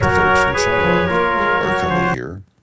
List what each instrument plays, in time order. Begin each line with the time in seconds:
0.00 double bass F#3, trombone F#4, trumpet A#4, clarinet C#5
0.53 trombone G#4, trumpet B4
0.81 double bass F3
1.06 double bass A#3, trombone F4, trumpet A#4
1.36 double bass G#3
1.63 double bass F#3, trombone F#4
1.89 double bass F3, trumpet C5